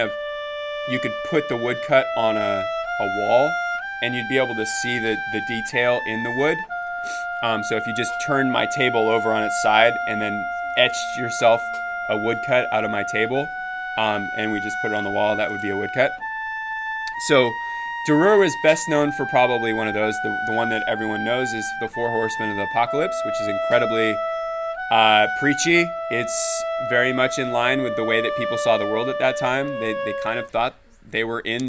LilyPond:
\new Staff \with { instrumentName = "clarinet" } { \time 4/4 \tempo 4 = 63 d''2 e''4 f''4 | g''2 a''4 f''4~ | f''1~ | f''2 fis''2~ |
fis''4 a''4 ais''2 | g''4 fis''4 g''4 a''4 | e''2 fis''4 e''4~ | e''4 d''2 cis''4 | }